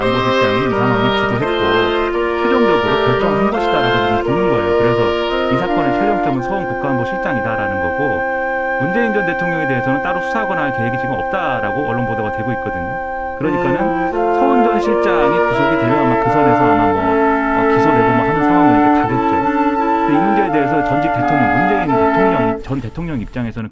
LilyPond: <<
  \new Staff \with { instrumentName = "flute" } { \time 4/4 \tempo 4 = 85 dis''2. d''4~ | d''8 dis''8 f''4 d''4. dis''8 | f''4 g''2.~ | g''1~ |
g''2. a''8 g''8 | f''4 d''4 e''4 f''4 | e''2 fis''4 a''4~ | a''8 g''8 f''2 e''4 | }
  \new Staff \with { instrumentName = "oboe" } { \time 4/4 c''4 ais'4 c''4 ais'4~ | ais'4 c''4 ais'2~ | ais'4 c''2.~ | c''1~ |
c''1~ | c''4. ais'4 a'4.~ | a'1~ | a'2 gis'4 a'4 | }
  \new Staff \with { instrumentName = "clarinet" } { \time 4/4 g'2 f'2 | g'4 f'2.~ | f'2 e'2~ | e'1~ |
e'2. f'8 e'8 | f'2 e'4 d'4 | cis'2 d'4 e'8 d'8 | e'4 d'4 b4 cis'4 | }
  \new Staff \with { instrumentName = "bassoon" } { \time 4/4 c'4 g4 a4 ais4 | a8 g8 a4 ais4. c'8 | d'4 c'2.~ | c'1~ |
c'2. f4 | a4 ais4 cis4 d4 | a2 d'4 cis'4~ | cis'4 d'2 a4 | }
>>